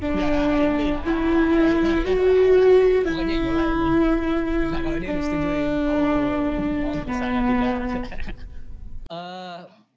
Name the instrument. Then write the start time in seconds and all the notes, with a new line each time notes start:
viola
0.00 D4
1.05 E4
2.05 F#4
3.05 E4
5.06 D4
7.06 B3